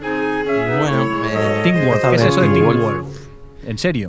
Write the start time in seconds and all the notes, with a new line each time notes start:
0.00 C4 D#4 G#4 G#5
0.45 C#4 E5
0.66 B3 D#4
0.86 A3 E4 C#5
1.11 G#3
1.30 F#3 A4 D#5
1.74 G#3 G#4 C5
1.99 F#4
2.18 C#3 F4 G#4 C#5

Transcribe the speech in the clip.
Bueno, eh, Teen Wolf, ¿qué es eso de Teen Wolf. Wolf? ¿En serio?